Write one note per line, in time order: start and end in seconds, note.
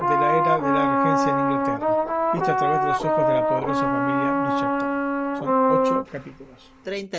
0.00 0.59 F4
0.59 1.80 C#4
1.80 2.07 D#4
2.07 2.37 E4
2.40 3.00 F#4
3.01 3.62 D#4
3.65 5.44 C#4
5.44 6.04 C4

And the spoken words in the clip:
de la era de la regencia en Inglaterra, visto a través de los ojos de la poderosa familia Bridgerton. Son ocho capítulos. 30